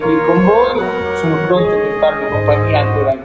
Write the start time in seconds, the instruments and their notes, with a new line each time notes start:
0.00 tuba A#3, trombone F4, horn A#4, trumpet C#5
0.38 horn C5
0.76 tuba F#3, trombone A#4, horn C#5, trumpet F#5
1.55 tuba G#3, trombone G#4, trumpet D#5
2.32 tuba G#2, horn C5
2.72 trombone F#4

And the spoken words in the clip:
qui con voi, sono pronto per farvi compagnia ancora in